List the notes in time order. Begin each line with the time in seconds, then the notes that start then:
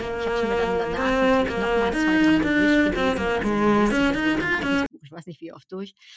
0.00 A#3
0.97 C4
1.48 A#3
1.92 D#4
2.43 D4
2.95 C4
3.16 A#3
3.43 G#3
3.91 C#4
4.14 D#4
4.40 F4
4.62 C#4